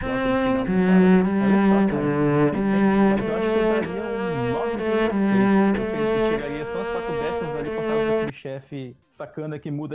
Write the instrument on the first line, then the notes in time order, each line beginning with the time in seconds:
cello
0.01 C4
0.67 F#3
1.24 G3
1.91 D3
2.53 G3
3.19 A3
3.84 A#3
4.78 A3
5.10 G3
5.77 A3
6.39 A#3
7.64 A3